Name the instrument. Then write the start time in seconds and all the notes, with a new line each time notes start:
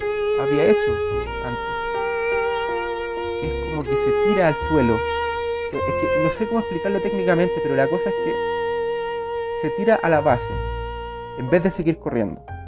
violin
0.00 G#4
1.26 A#4
3.85 G#4
4.44 A#4
5.74 C5
6.35 A#4